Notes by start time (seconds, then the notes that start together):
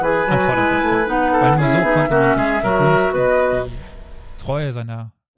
0.00 E3 G#4 B4 G#5
0.26 F#3 F#4
0.52 G#3 E4
0.81 A3
1.04 B3 D#4 F#5
1.32 A4
1.56 C#4 E4 G#4 E5
1.82 B3 D#4
2.09 A#3 C#4 F#4
2.35 G#3 G#4
2.63 F#3 F#4 A#4
3.11 B3 B4 D#5